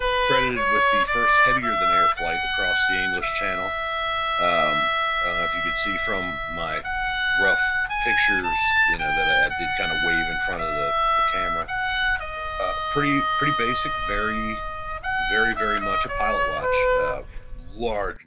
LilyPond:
\new Staff \with { instrumentName = "oboe" } { \time 4/4 \tempo 4 = 112 b'4 cis''4 d''4 e''4 | fis''2 e''2~ | e''1~ | e''8. fis''2 gis''4 a''16~ |
a''8. g''4 fis''2 e''16~ | e''4.~ e''16 fis''4 dis''4~ dis''16~ | dis''1 | fis''4 e''8 dis''8 cis''4 b'4 | }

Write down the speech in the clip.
credited with the first heavier than air flight across the English Channel. Um, I don't know if you could see from my rough pictures, you know, that I, I did kind of wave in front of the the camera. Uh, pretty pretty basic, very very very much a pilot watch. Uh, large